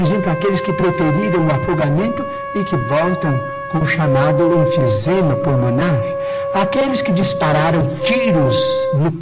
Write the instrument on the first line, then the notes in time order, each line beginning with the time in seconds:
horn
0.01 C5
1.97 C#5
4.02 C5
5.03 C#5
7.99 C5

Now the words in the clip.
exemplo, aqueles que preferiram o afogamento e que voltam com o chamado enfisema pulmonar, aqueles que dispararam tiros no,